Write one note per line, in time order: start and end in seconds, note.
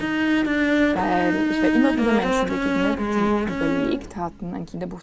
0.00 0.45 D#4
0.45 0.95 D4
0.99 1.98 D#4
1.98 2.22 A#3
2.22 2.47 C4
2.48 2.97 C#4
2.97 3.47 G#3
3.48 3.98 C#4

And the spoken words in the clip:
Weil ich war immer wieder Menschen begegnet, die überlegt hatten, ein Kinderbuch